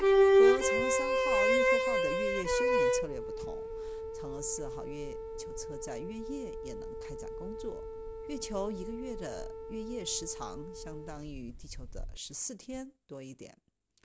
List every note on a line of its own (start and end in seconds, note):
0.00 0.60 G4
0.60 2.44 C5
2.44 3.05 B4
3.05 11.17 A4